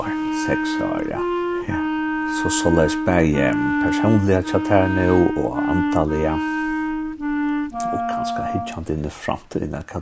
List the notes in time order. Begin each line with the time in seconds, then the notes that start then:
0.00 D#4
1.13 F4
1.65 D#4
3.29 D4
4.40 D#4
5.50 D4
6.04 D#4
7.17 D4
7.69 A#3